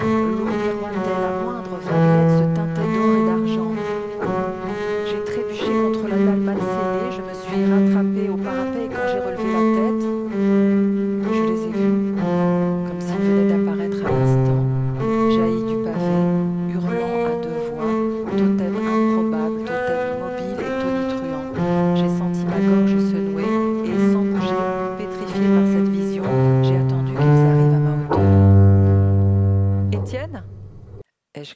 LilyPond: \new Staff \with { instrumentName = "double bass" } { \time 4/4 \tempo 4 = 64 a8 gis8 fis4 e4 a4 | gis8 fis8 gis4 a8 g8 fis4 | g4 c'8 b8 a4 g4 | a8 g8 f4 g4 c4 |
a4 f4 ais4 a8 g8 | a4 b4 c'4 f4 | g4 a8 g8 fis4 g4 | c4 d4 g,2 | }